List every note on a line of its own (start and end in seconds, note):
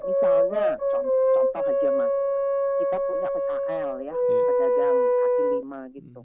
0.00 0.49 C#5
0.49 0.75 D#5
0.78 1.03 C#5
1.03 1.54 C5
1.54 4.10 C#5
4.10 5.63 B4